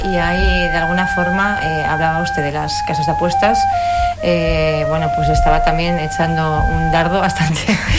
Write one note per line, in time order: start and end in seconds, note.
0.00 2.50 G5
2.51 3.31 G#5
3.31 3.72 G5
3.72 4.13 F5
4.16 4.98 D#5
4.98 5.81 F5
5.84 7.50 G5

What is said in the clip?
y hay, de alguna forma, eh, hablaba usted de las casas de apuestas. Eh, bueno, pues estaba también echando un dardo bastante,